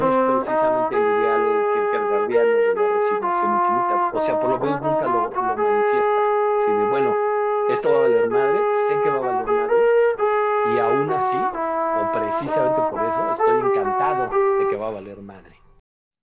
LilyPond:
\new Staff \with { instrumentName = "trombone" } { \time 4/4 \tempo 4 = 130 c'4 dis'4 gis'2~ | gis'4 ais'4 gis'4 f'4~ | f'4 dis'4 cis'8 dis'8 f'8 fis'8 | gis'1~ |
gis'4 ais'4 gis'2 | fis'8 gis'8 ais'4 gis'2 | fis'4 e'2 dis'4 | e'4 a'8 g'8 fis'4 g'4 | }